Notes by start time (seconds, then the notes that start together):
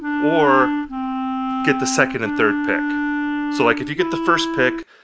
0.00 D4
0.88 C4
2.22 D4
3.95 E4